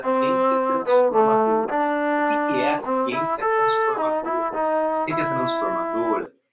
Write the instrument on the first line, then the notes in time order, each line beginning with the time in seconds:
trombone
0.03 C4
0.85 B3
1.12 A3
1.69 D4
2.85 C4
3.11 E4
3.41 A4
3.96 D#4
4.24 E4
4.53 D#4
5.09 E4